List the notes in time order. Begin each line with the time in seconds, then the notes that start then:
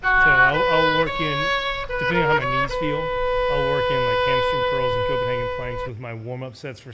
0.02 F#4
0.52 B4
1.05 C#5
1.89 B4
2.13 A#4
2.40 C#5
2.69 B4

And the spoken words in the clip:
yeah. So I'll, I'll work in, depending on how my knees feel, I'll work in like hamstring curls and Copenhagen planks with my warm up sets for